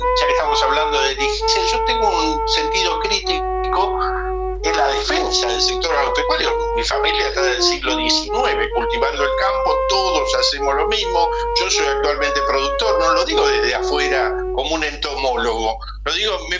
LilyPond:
\new Staff \with { instrumentName = "saxophone" } { \time 4/4 \tempo 4 = 131 b'4 a'4. gis'8 a'4~ | a'2. fis'4~ | fis'2 gis'4 fis'4~ | fis'8. b'4~ b'16 ais'4 gis'4 |
fis'8 f'8 dis'4 gis'4 ais'4 | c''2. gis'4 | ais'4. gis'4 cis''4. | c''4 gis'4 fis'2 | }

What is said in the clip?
Ya que estamos hablando de yo tengo un sentido crítico en la defensa del sector agropecuario. Mi familia está del siglo XIX cultivando el campo, todos hacemos lo mismo. Yo soy actualmente productor, no lo digo desde afuera como un entomólogo, lo digo, me